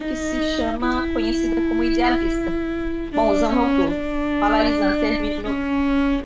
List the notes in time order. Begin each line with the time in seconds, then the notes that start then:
0.00 D#4
0.81 E4
3.12 D4
3.49 C#4
3.88 D4
5.45 C#4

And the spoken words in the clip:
que se chama, conhecida como idealista. Bom, o Zan voltou. Fala aí, Zan, terminou.